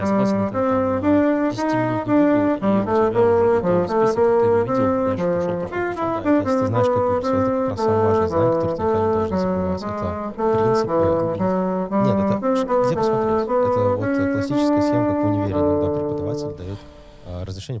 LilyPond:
\new Staff \with { instrumentName = "bassoon" } { \time 4/4 \tempo 4 = 116 g4 c'4 d'4 dis'4 | d'4 g8 a8 ais4 f8 a8 | ais4 c'4 f4 f'8 e'8 | d'8 c'8 b4 c'4 a4 |
e4 a4 fis4 gis4 | a4 e4 fis4 g4 | c'8 b8 a4 b4 cis'4 | d'2 d2 | }